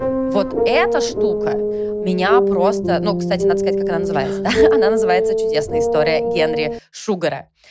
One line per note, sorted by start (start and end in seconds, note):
0.00 0.55 C4
0.56 1.12 A#3
1.15 2.26 G#3
2.26 2.83 G3
2.83 3.38 F3
3.38 4.51 G3
4.53 5.67 A3
5.70 6.79 A#3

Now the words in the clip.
вот эта штука меня просто... Ну, кстати, надо сказать, как она называется. Да? Она называется «Чудесная история Генри Шугара».